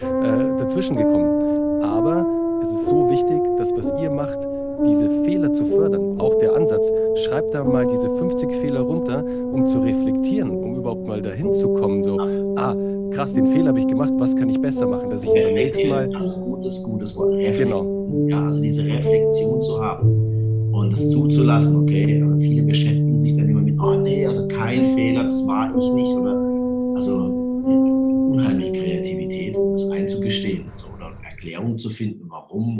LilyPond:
\new Staff \with { instrumentName = "tuba" } { \time 4/4 \tempo 4 = 63 c'4 d'4 e'4 f'4 | cis'4 d'4 g8 a4. | b2 c'4 fis4 | g2 c'4. b8 |
a8 g8 fis4 g4 d4 | a4 a,4 d2~ | d4 g4 c'4 b4~ | b4 c'4 fis4 g4 | }